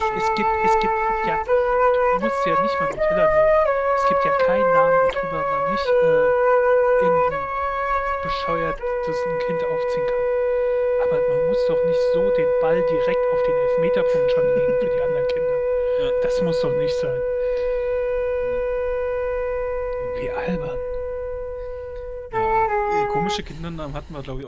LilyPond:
\new Staff \with { instrumentName = "flute" } { \time 4/4 \tempo 4 = 82 a'2 b'4 cis''4 | dis''4 cis''4 c''4 cis''4 | b'2 cis''2 | b'1~ |
b'1~ | b'1~ | b'1~ | b'2~ b'8 a'8 gis'4 | }